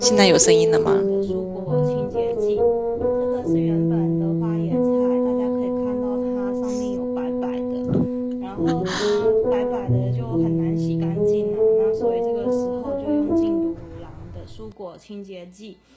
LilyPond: \new Staff \with { instrumentName = "tuba" } { \time 4/4 \tempo 4 = 140 b4 a4 g4 fis4 | b4 ais8 gis8 ais4 b4 | e2. b4~ | b1~ |
b1 | e8 fis8 gis8 a8 b4 b,4 | e2 gis4 a4 | ais4 b4 cis'8 d'8 e'4 | }